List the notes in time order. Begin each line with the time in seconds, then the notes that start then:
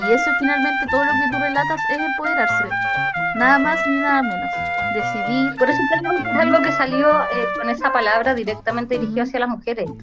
0.00 F5
0.42 G5
0.87 A5
1.31 G5
1.54 A#5
1.76 A5
1.97 G5
2.23 F5
2.69 G5
3.13 F5
3.34 E5
4.22 F5
5.56 A5
6.03 G5
6.24 F5
6.42 E5
6.91 D5
7.80 C5